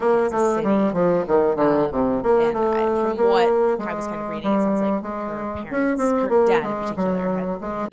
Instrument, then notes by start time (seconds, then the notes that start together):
bassoon
0.00 A#3
0.31 A3
0.63 G3
0.93 F3
1.27 D#3
1.55 D3
1.91 C3
2.22 A#3
2.52 A3
3.16 A#3
3.78 G#3
4.42 G3
5.02 G#3
5.70 C#4
5.97 C4
6.28 A#3
6.62 G#3
6.96 F#3
7.60 G#3